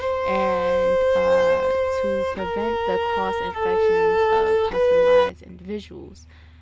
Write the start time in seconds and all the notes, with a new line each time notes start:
0.00 C5
2.37 A#4
3.53 A4
4.72 B4